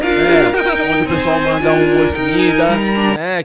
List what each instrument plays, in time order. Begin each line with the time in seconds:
0.00 cello D4, viola F4, violin A#4 F5
0.53 viola D#4, cello D#4, violin G5
1.04 cello C4, violin C5 G#5
1.59 cello D4, viola F4, violin A#4
2.13 viola D#4, cello D#4, violin G5
2.37 violin G#5
2.67 cello G3, violin A#5
2.95 viola D4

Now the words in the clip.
É, onde o pessoal manda um oi sumida, né?